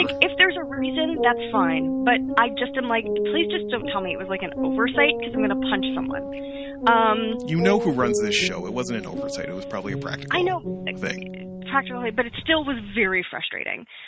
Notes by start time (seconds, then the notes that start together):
0.00 C#4
0.75 C4
1.16 A#3
1.52 C4
2.27 C#4
3.02 G#3
3.80 C#4
4.56 C4
4.94 A#3
5.33 C4
6.07 C#4
6.81 B3
7.58 A#3
8.00 G#3
8.39 F#3
9.13 C#4
9.88 C#3
10.64 F#3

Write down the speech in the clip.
Like, if there's a reason, that's fine. But I just am like, please just don't tell me it was like an oversight because I'm gonna punch someone. Um, you know who runs this show. It wasn't an oversight. It was probably a practical I know thing. practically, but it still was very frustrating.